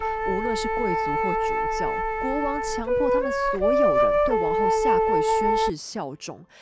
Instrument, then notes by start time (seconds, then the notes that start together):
flute
0.00 A4
2.86 B4
3.21 C#5
3.59 D5
4.29 A4